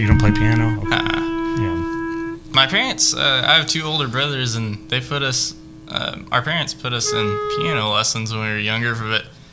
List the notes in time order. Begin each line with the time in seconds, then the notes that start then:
0.00 D#4
0.82 E4
2.37 D#4
7.03 G#4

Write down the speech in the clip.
You don't play piano. Okay. Uh, Yeah. my parents, uh, I have two older brothers, and they put us. Uh, our parents put us in piano lessons when we were younger, but